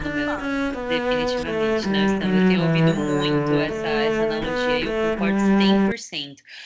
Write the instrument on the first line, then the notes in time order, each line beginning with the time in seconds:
cello
0.02 D4
0.39 C#4
0.74 B3
1.45 A3
1.84 G3
2.22 F#3
2.59 E3
2.96 D3
3.67 A3
4.44 B3
4.84 A3
5.17 G3